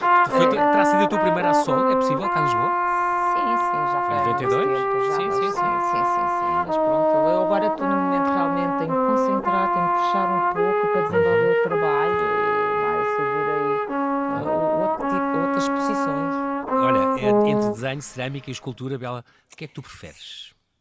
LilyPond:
\new Staff \with { instrumentName = "trombone" } { \time 4/4 \tempo 4 = 108 f'8 c'8 d'4 dis'8 d'8 c'4 | f'1 | g'2 f'2 | dis'2 cis'2 |
c'4 f'2 gis'4 | ais'4 gis'2.~ | gis'4 cis'4 dis'4 cis'4~ | cis'2 c'4 gis4 | }